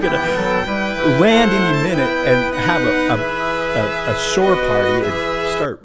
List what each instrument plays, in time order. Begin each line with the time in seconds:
0.00 bassoon E3, cello B3, oboe G4, violin G5
0.34 bassoon F#3, oboe A4
0.65 bassoon G3, cello E4, oboe B4
0.95 bassoon E3
1.27 bassoon A3, oboe C5, violin F#5
1.72 violin A5
1.88 bassoon B3, oboe B4, violin G5
2.52 cello D#4, violin F#5
3.14 bassoon E3, cello G#4, violin E5
4.41 bassoon B3, cello F#4, violin D#5
5.02 bassoon E3, cello G#4, violin E5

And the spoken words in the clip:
gonna land any minute and have a a, a, a shore party and start